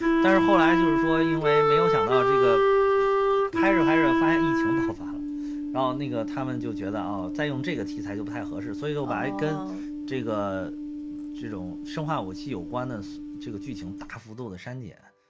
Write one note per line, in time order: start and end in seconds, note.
0.00 1.41 E4
1.41 2.09 A4
2.09 3.50 G4
3.53 4.92 E4
4.92 14.10 D4